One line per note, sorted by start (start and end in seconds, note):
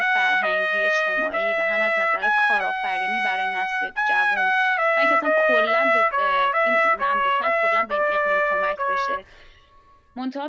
0.00 0.42 F#5
0.42 1.30 D#5
1.32 2.20 E5
2.21 2.60 G#5
2.60 3.91 F#5
3.95 4.36 G#5
4.36 4.78 F#5
4.78 5.21 E5
5.23 5.66 D#5
5.66 6.10 E5
6.11 6.53 C#5
6.53 6.96 E5
6.99 7.42 C#5
7.42 7.86 E5
7.89 8.77 D5
8.77 9.21 C#5